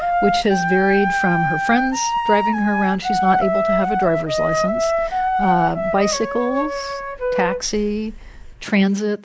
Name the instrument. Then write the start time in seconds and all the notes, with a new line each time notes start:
flute
0.00 F5
0.48 G5
1.91 A#5
2.53 G#5
3.02 F#5
3.41 E5
3.82 F#5
4.03 E5
4.26 D#5
4.66 E5
5.09 F#5
5.74 E5
5.94 D#5
6.12 C#5
7.19 B4